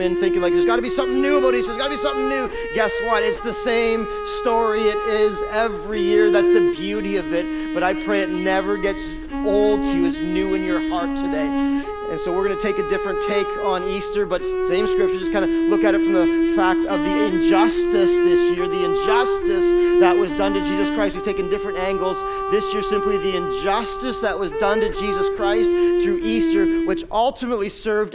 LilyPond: \new Staff \with { instrumentName = "viola" } { \time 4/4 \tempo 4 = 71 f'4 fis'4 gis'4 ais'4 | gis'2. f'4 | dis'2. cis'4 | dis'4 cis'4 gis'2~ |
gis'4 fis'4 e'2 | d'8 e'8 f'4 g'4 f'4 | d'4 g'2.~ | g'4 a'8 g'8 f'4 e'4 | }